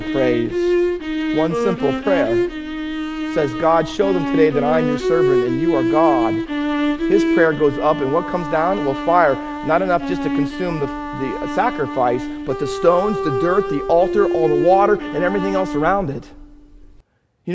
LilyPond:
\new Staff \with { instrumentName = "viola" } { \time 4/4 \tempo 4 = 120 dis'4 f'4 dis'4 ais8 c'8 | cis'8 f'8 dis'2. | cis'4 b4 fis'4 e'4~ | e'4 d'4 e'4 d'4~ |
d'1 | cis'4 d'2.~ | d'4 g'2. | f'2 d'2 | }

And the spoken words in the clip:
prays, one simple prayer says, God, show them today that I'm your servant and you are God. His prayer goes up, and what comes down? Well, fire. Not enough just to consume the, the sacrifice, but the stones, the dirt, the altar, all the water, and everything else around it. You